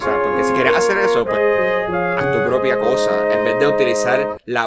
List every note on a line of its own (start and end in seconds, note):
0.00 0.32 C#4
0.00 1.25 F4
0.00 0.64 G#4
0.00 1.24 C#5
0.32 0.63 C4
0.65 1.25 A#3
0.65 1.23 A#4
1.23 1.56 G#3
1.23 2.80 G#4
1.23 1.86 C5
1.23 1.89 D#5
1.56 1.87 F#3
1.87 2.18 F3
1.87 2.50 C#5
1.87 2.17 F5
2.17 2.49 C#3
2.17 2.49 F#5
2.49 4.36 G#3
2.49 4.37 C5
2.49 4.37 D#5
2.80 4.36 D#4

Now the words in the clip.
sea, porque si quieres hacer eso, pues, haz tu propia cosa. En vez de utilizar la